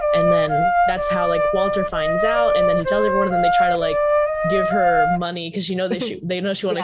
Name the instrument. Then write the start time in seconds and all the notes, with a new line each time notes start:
flute
0.00 D5
0.48 F5
0.95 D5
1.91 D#5
2.34 D5
2.84 C5
3.30 F5
3.79 D5
4.25 D#5
4.70 F5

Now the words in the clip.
And then that's how like Walter finds out and then he tells everyone and then they try to like give her money because you know they she, they know she won't Yeah.